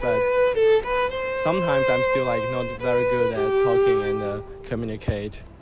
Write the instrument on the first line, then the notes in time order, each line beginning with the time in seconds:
violin
0.00 B4
0.54 A4
0.83 B4
1.10 C5
2.80 B4
3.34 G4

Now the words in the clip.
But sometimes I'm still like not very good at talking and uh, communicate